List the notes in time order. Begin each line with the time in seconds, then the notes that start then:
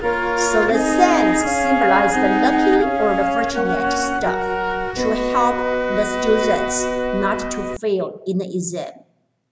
0.00 A#3 F4 A#4 C#5
0.69 C4 D#4 G#4 D#5
1.42 C#4 F5
2.11 C4 D#4 F#5
2.80 C#4 F5
3.53 A#3 F#4 F#5
4.22 F#3 F#4 A#4
4.95 B3 B4 D#5